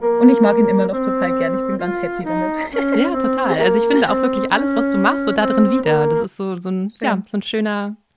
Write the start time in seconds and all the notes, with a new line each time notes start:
0.00 A#3
0.91 C4
1.79 F4
2.24 D#4
2.72 C#4
3.12 C4
3.58 A#3
4.06 C4
4.49 C#4
5.39 C4
5.84 A#3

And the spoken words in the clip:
Und ich mag ihn immer noch total gern. Ich bin ganz happy damit. Ja, total. Also ich finde auch wirklich alles, was du machst, so da drin wieder. Das ist so, so, ein, ja, so ein schöner